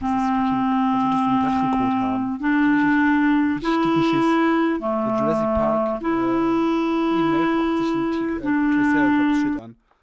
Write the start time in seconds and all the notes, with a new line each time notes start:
0.01 C4
2.40 D4
3.61 E4
4.79 A3
6.00 E4
8.41 D4